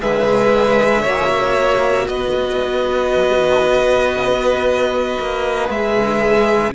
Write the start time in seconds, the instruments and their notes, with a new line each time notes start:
0.00 cello G#3, viola G#4, violin B4 E5
1.01 cello A#3, viola F#4, violin C#5
2.08 cello B3, violin B4 D#5
5.19 cello A#3
5.66 cello G#3, viola G#4, violin E5